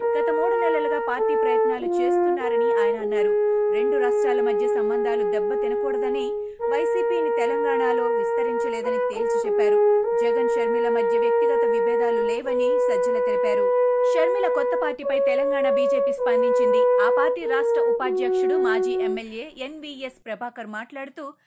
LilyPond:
\new Staff \with { instrumentName = "horn" } { \time 4/4 \tempo 4 = 100 ais'2 a'4 f'4 | ais'4 gis'2.~ | gis'2. ais'4~ | ais'2~ ais'8. b'8 ais'8 gis'16~ |
gis'8. ais'2.~ ais'16~ | ais'8. b'2.~ b'16~ | b'4 cis''2 b'4~ | b'4 ais'4 fis'2 | }